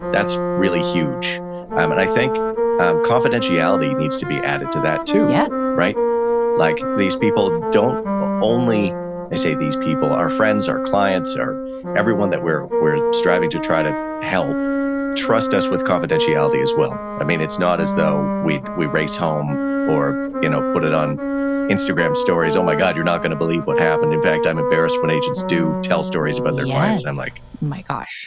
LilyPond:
\new Staff \with { instrumentName = "bassoon" } { \time 4/4 \tempo 4 = 71 f2 a4 ais4 | c'4 f'8 e'8 d'8 c'8 ais4 | c'8 ais8 a8 g8 f4 c'4~ | c'2 f4 ais4 |
dis'4 cis'4 c'4 ais4 | gis4 g4 gis4 cis'4 | c'4 cis'4 b8 a8 gis4 | ais4 b4 fis4 b,4 | }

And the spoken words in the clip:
that's really huge. Um, and I think um, confidentiality needs to be added to that too. Yes, right. Like these people don't only. I say these people, our friends, our clients, our everyone that we're we're striving to try to help trust us with confidentiality as well. I mean, it's not as though we we race home or you know put it on Instagram stories. Oh my God, you're not going to believe what happened. In fact, I'm embarrassed when agents do tell stories about their yes. clients. And I'm like, oh my gosh,